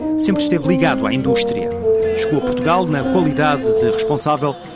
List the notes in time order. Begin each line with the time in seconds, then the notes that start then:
0.00 D#4
0.32 D4
0.62 C4
1.24 A#3
1.81 A3
2.40 B3
3.02 C4
3.61 A3